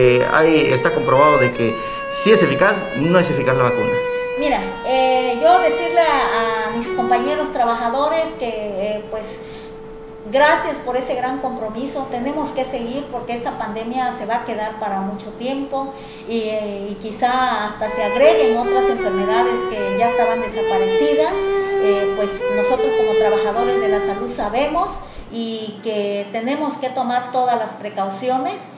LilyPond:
\new Staff \with { instrumentName = "violin" } { \time 4/4 \tempo 4 = 79 ais'4. c''8 cis''2 | b'2 ais'2~ | ais'4 fis'4 a'2~ | a'1~ |
a'1~ | a'2.~ a'8 b'8 | a'8 g'8 fis'4 b'4 a'4 | g'4. b'8 a'4 g'4 | }